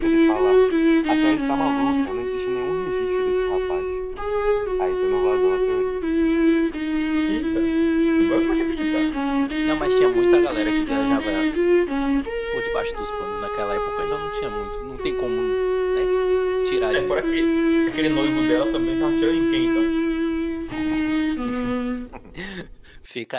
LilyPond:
\new Staff \with { instrumentName = "viola" } { \time 4/4 \tempo 4 = 87 e'8 fis'8 e'8 dis'8 cis'4 fis'4~ | fis'2 gis'8. fis'4~ fis'16~ | fis'8. e'4 dis'4 e'4~ e'16~ | e'8. dis'8 cis'8 dis'8 fis'8 f'8 dis'8 cis'16~ |
cis'16 dis'8 f'8 cis'8 ais'4 gis'4~ gis'16~ | gis'4.~ gis'16 fis'2~ fis'16~ | fis'4 e'4 dis'4 e'4~ | e'2 dis'4 b4 | }